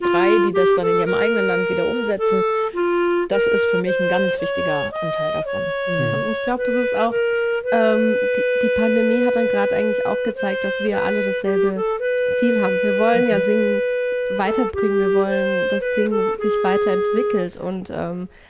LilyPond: \new Staff \with { instrumentName = "clarinet" } { \time 4/4 \tempo 4 = 110 f'4 g'8 a'8 ais'2 | a'4 f'4 ais'4 c''4 | cis''4 dis''4 cis''2 | b'4 ais'4 b'2~ |
b'2. c''4 | b'4 g'8 a'8 b'2~ | b'2~ b'8 a'8 g'4 | c''4 b'8 a'8 gis'2 | }